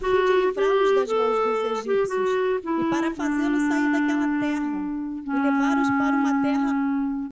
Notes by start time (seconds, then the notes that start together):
0.01 F#4
0.55 G4
1.06 A4
1.85 G4
2.07 F#4
2.63 E4
3.15 D4
5.23 C#4